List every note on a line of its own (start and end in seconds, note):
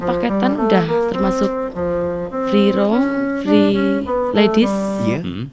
0.00 0.26 F3
0.27 0.56 G3
0.56 0.85 A3
0.87 1.12 A#3
1.12 1.70 C4
1.74 2.30 F3
2.30 2.88 C4
2.91 3.45 C#4
3.45 3.73 D4
3.73 4.01 C#4
4.05 4.33 B3
4.33 4.60 A3
4.60 5.18 G3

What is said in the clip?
paketan udah termasuk free room, free ladies, iya,